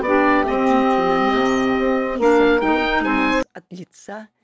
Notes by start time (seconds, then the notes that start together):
0.00 B3 D4 G4 D5
0.45 C4 D#5
1.33 C3
1.78 C4
2.17 A#3 D4 A#4 F5
2.60 D#4 G5
3.03 C4 C5 G#5